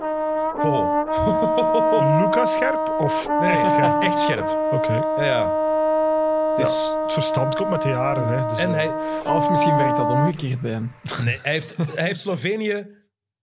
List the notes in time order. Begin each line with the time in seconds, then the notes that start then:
0.00 D#4
0.57 D4
1.06 D#4
3.27 D4
4.36 D#4
9.24 D4